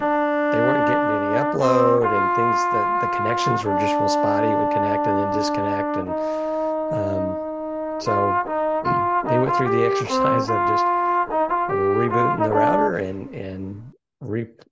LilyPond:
\new Staff \with { instrumentName = "trombone" } { \time 4/4 \tempo 4 = 149 d'1 | c'4 f'2.~ | f'4 d'2.~ | d'2. dis'4~ |
dis'1 | f'4 dis'4 f'4 dis'8 f'8 | g'4 c'4 f'2 | dis'8 f'8 g'4 f'8. dis'16 d'4 | }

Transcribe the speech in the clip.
they weren't getting any upload and things that the connections were just real spotty. It would connect and then disconnect. And um, so they went through the exercise of just rebooting the router and and re